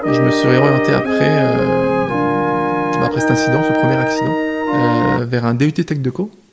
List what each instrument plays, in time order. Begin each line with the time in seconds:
0.00 tuba D4, horn A#4, trumpet D#5
0.06 trombone G4
1.03 tuba C4, trombone G#4, horn D#5, trumpet G#5
1.58 horn C5
2.07 tuba D4, trombone F4, horn A#4
3.12 tuba D#4, trombone D#4, trumpet G5
4.16 trumpet A#5
4.66 tuba D4, trombone F4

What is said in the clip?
Je me suis réorienté après, euh, bah, après cet incident, ce premier accident, euh, vers un DUT Tech Deco,